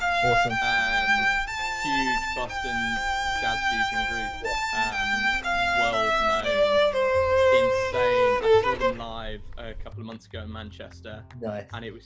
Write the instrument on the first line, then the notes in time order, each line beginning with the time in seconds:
violin
0.00 F5
0.49 G5
1.47 A5
2.49 G5
4.44 A5
4.92 G5
5.44 F5
5.92 E5
6.44 D5
6.92 C5
7.92 B4
8.42 A4
8.63 B4
8.80 C5